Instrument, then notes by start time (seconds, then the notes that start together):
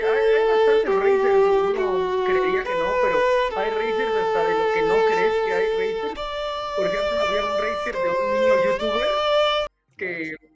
violin
0.00 A4
0.86 G4
1.77 F#4
2.65 B4
3.50 A4
6.16 D5
7.93 C5
8.79 D5